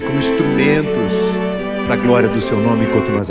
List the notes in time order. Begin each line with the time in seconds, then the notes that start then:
0.00 A3 C4 E4 A4
0.39 G3 B3
0.80 F#3 A3 A4 D5
1.57 G3 B3 G4
2.39 A3 C4 C5
2.82 F#4